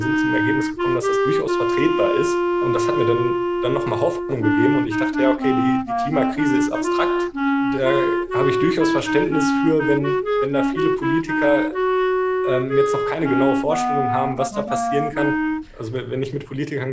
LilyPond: \new Staff \with { instrumentName = "clarinet" } { \time 4/4 \tempo 4 = 123 dis'4. f'8 g'4 f'4~ | f'1~ | f'4 d'4 dis'8 d'8 c'4 | ais8 c'8 d'8. dis'16 f'4 cis'4 |
f'4 fis'4 e'8 dis'8 cis'4 | dis'8 fis'8 gis'8 cis'8 fis'8 e'8 dis'4 | fis'2 gis'4 cis'4 | b4. ais16 gis16 ais4 dis'4 | }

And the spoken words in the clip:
sind zum Ergebnis gekommen, dass das durchaus vertretbar ist. Und das hat mir dann, dann nochmal Hoffnung gegeben und ich dachte, ja, okay, die, die Klimakrise ist abstrakt. Da habe ich durchaus Verständnis für, wenn, wenn da viele Politiker ähm, jetzt noch keine genaue Vorstellung haben, was da passieren kann. Also wenn ich mit Politikern